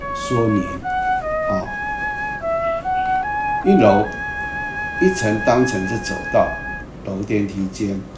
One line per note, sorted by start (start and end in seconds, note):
0.00 0.79 C#5
0.82 1.21 F#5
1.21 1.61 D#5
1.64 2.41 G#5
2.41 2.81 E5
2.82 3.22 F#5
3.22 3.62 G#5
3.64 4.03 F#5
4.03 6.85 G#5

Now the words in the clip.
说明，啊，一楼一层当成是走道，楼电梯间